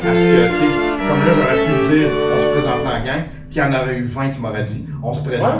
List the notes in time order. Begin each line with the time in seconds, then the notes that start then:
0.00 F3 F4 A4 F5
0.48 A#3 D4 F4
0.74 A3
0.97 G3 A#4 E5
1.46 A3 C#4 A4
1.69 G4
1.97 D3 A3 F#4 D5